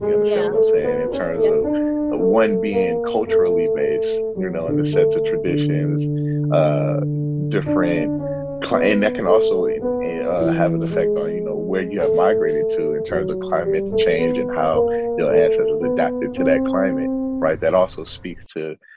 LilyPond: \new Staff \with { instrumentName = "tuba" } { \time 4/4 \tempo 4 = 110 gis4 a8 b8 cis'8 a8 d'4 | a4 ais4 a2 | fis8 d8 a4 d2~ | d2 d'4 cis'4 |
b4 a4 b4 e4 | gis2 a2 | fis4 g8 a8 b4 ais4 | a4 b4 c'2 | }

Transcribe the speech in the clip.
You understand Yeah. what I'm saying? In terms Yeah. of one being culturally based, you know, in the sets of traditions, uh, different, and that can also uh, have an effect on, you know, where you have migrated to in terms of climate change and how your ancestors adapted to that climate, right? That also speaks to